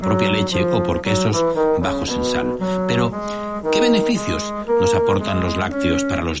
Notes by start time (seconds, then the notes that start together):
0.01 F#3
0.50 F3
1.04 F#3
1.31 E3
1.54 D#3
1.80 C#3
2.06 B2
2.59 F#3
3.11 G#3
3.62 D#3
4.14 G#3
4.66 A#3
5.17 G#3
5.69 C#4